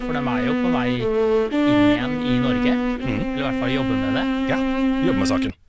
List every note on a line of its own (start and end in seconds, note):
0.00 0.99 B3
0.99 1.49 A3
1.51 1.98 D4
1.98 2.98 B3
3.00 5.50 C4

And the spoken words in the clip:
for de er jo på vei inn igjen i Norge. Mm. Eller i hvert fall jobbe med det. Ja, jobbe med saken.